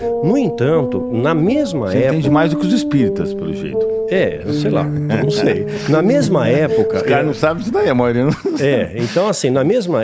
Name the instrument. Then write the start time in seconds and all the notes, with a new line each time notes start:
tuba
0.00 A#3
0.72 B3
1.47 C#4
2.23 D4
2.97 G3
3.71 A3
4.44 D3
5.18 G#3
5.89 E3
6.66 A3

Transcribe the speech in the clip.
No entanto, na mesma Você época. entende mais do que os espíritas, pelo jeito. É, eu sei lá, eu não sei. Na mesma época. Os caras eu- não sabem isso daí, a maioria não É, então assim, na mesma